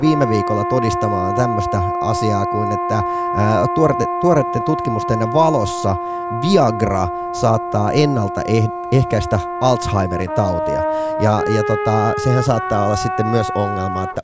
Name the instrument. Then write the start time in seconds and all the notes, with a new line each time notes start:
trombone
0.00 F4
10.26 D#4
11.36 G#4
12.48 F#4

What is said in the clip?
viime viikolla todistamaan tämmöistä asiaa kuin, että ää, tuoreiden tutkimusten valossa Viagra saattaa ennalta eh, ehkäistä Alzheimerin tautia. Ja, ja tota, sehän saattaa olla sitten myös ongelma, että